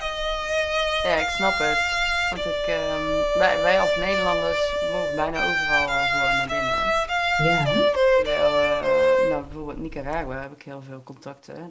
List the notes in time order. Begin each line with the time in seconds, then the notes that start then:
0.00 D#5
1.17 F5
2.36 D5
5.34 G5
5.87 F5
6.48 E5
7.08 F5
7.65 D5
7.95 C5
8.25 D5
8.82 C5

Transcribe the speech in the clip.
Ja, ik snap het. Want ik, um, wij, wij als Nederlanders mogen bijna overal gewoon naar binnen. Ja. Terwijl, uh, nou bijvoorbeeld Nicaragua heb ik heel veel contacten.